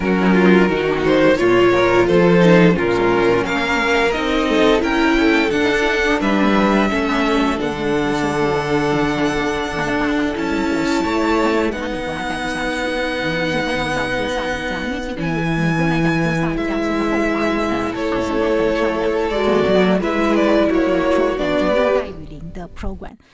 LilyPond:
<<
  \new Staff \with { instrumentName = "violin" } { \time 4/4 \tempo 4 = 87 ais'4. c''8 cis''4 c''4 | ais'4 f''4 dis''4 g''4 | fis''4 e''2 fis''4~ | fis''2. a''4~ |
a''4 fis''2.~ | fis''2 gis''2 | e''2 cis''2 | d''4 e''8 d''8 cis''4 d''4 | }
  \new Staff \with { instrumentName = "violin" } { \time 4/4 fis'8 f'8 fis'4 f'8 ais'8 a'4 | f'4 ais'4. a'8 ais'8 a'8~ | a'4 b'4 a'2~ | a'1 |
cis''4 b'2.~ | b'1~ | b'2 a'2~ | a'4 b'4 fis'4. b'8 | }
  \new Staff \with { instrumentName = "viola" } { \time 4/4 cis'4 dis'4 f'4. dis'8 | cis'2 dis'4 e'4 | d'2 cis'4 d'4~ | d'2. e'4~ |
e'4 dis'2.~ | dis'2 e'2~ | e'1 | fis'4 e'2 d'8 g'8 | }
  \new Staff \with { instrumentName = "cello" } { \time 4/4 fis4 dis4 ais,4 f4 | ais,4 ais4 c'4 cis'4 | d'4 g4 a4 d4~ | d2 d'4 cis'4 |
a4 b2.~ | b2 e2 | gis2 a2 | gis8 fis8 gis4 ais4 b4 | }
>>